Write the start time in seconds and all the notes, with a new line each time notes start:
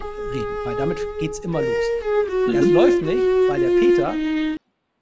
0.00 G#4
1.52 A#4
2.01 G#4
2.28 F#4
2.51 F4
3.04 F#4
3.54 F4
4.06 D#4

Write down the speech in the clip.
reden, weil damit geht es immer los. Mhm. Es läuft nicht, weil der Peter,